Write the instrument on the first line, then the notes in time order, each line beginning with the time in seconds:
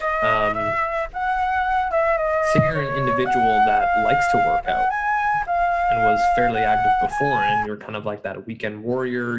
flute
0.00 D#5
0.54 E5
1.13 F#5
1.91 E5
2.17 D#5
2.73 C#5
3.25 F#5
3.80 F5
4.64 F#5
4.89 G#5
5.46 F5
6.53 F#5
7.10 G#5